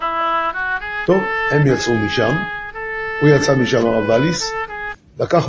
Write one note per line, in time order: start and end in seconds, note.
0.00 0.53 E4
0.53 0.80 F#4
0.80 1.07 G#4
1.10 1.65 A4
1.68 2.73 G#4
2.73 3.83 A4
3.84 4.39 B4
4.40 4.67 A4
4.67 4.95 G#4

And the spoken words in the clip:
טוב, הם יצאו משם, הוא יצא משם, הרב ואליס, לקח